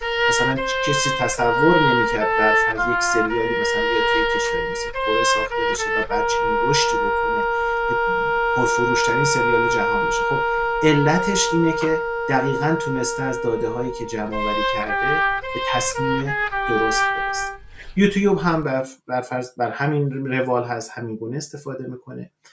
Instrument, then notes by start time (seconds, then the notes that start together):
oboe
0.01 A#4
0.56 C5
1.37 A#4
2.19 A4
2.76 F4
3.28 A#4
4.94 C5
5.50 A#4
5.77 A4
6.09 A#4
14.31 C5
14.87 G4
15.42 C5
15.94 A#4
16.26 G#4
16.51 G4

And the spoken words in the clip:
مثلا کسی تصور نمی‌کرد بر فرض یک سریالی مثلا بیاد توی کشوری مثل کره ساخته بشه و بعد چنین رشدی بکنه. که پرفروشترین سریال جهان بشه. خب علتش اینه که دقیقا تونسته از داده هایی که جمع آوری کرده به تصمیم درست برسه. یوتیوب هم بر, فرض بر همین روال هست همین گونه استفاده می‌کنه.